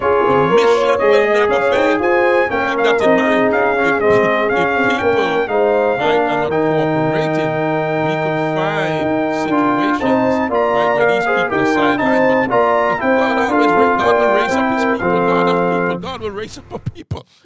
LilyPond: <<
  \new Staff \with { instrumentName = "trumpet" } { \time 4/4 \tempo 4 = 120 cis''2 dis''4 f''8 g''8 | gis''4 g''8 f''8 dis''4 f''4 | dis''4 f''4 g''4 f''4~ | f''4 g''2.~ |
g''1 | a''4 ais''4 f''4 g''4 | a''4 ais''4 g''4 f''4 | g''2 f''2 | }
  \new Staff \with { instrumentName = "horn" } { \time 4/4 gis'4 ais'8 cis''4 dis''8 cis''4 | c''4 ais'4. gis'4.~ | gis'2 ais'4 c''4 | ais'1~ |
ais'1 | c''4 d''4. c''8 ais'4 | c''4 d''4 c''8 ais'8 a'4 | d''4 c''8 ais'8 a'2 | }
  \new Staff \with { instrumentName = "trombone" } { \time 4/4 f'2 gis'2~ | gis'4 cis'4 dis'4. cis'8 | c'4 cis'2 dis'4 | d'4 dis'2.~ |
dis'2. f'4 | dis'4 f'4 ais'8 gis'8 g'8 f'8 | dis'4 f'4 e'4 f'4~ | f'4 e'4 c'2 | }
  \new Staff \with { instrumentName = "tuba" } { \time 4/4 cis'8 c'8 ais4 gis4 cis'8 dis'8 | f'4 ais4 c'4 cis'4 | gis4 cis'8 c'8 ais4 gis4 | ais4 dis2.~ |
dis2 dis'4 d'4 | c'4 ais2 dis'8 d'8 | c'4 ais4 c'4 d'8 c'8 | ais4 c'4 f2 | }
>>